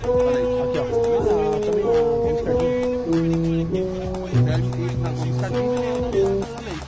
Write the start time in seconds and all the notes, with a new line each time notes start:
0.03 B3
0.90 A#3
1.21 G#3
1.84 A#3
2.47 B3
3.05 E3
3.70 F#3
4.32 B2
5.50 B3
6.12 G3